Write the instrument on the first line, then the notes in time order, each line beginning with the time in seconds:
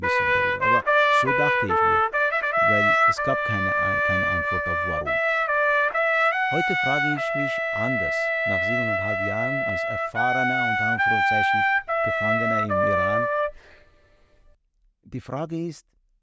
trumpet
0.02 B4
0.60 C5
0.86 D5
1.25 B4
1.69 A4
2.13 D5
2.31 E5
2.41 D5
2.52 E5
3.17 D5
5.05 E5
5.47 D5
5.93 E5
6.31 F#5
7.16 E5
10.14 F#5
10.98 G5
11.87 E5
12.69 D5